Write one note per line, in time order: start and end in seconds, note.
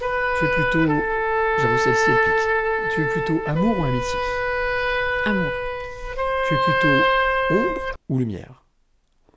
0.00 0.88 B4
0.88 3.53 A4
3.55 6.16 B4
6.16 7.93 C5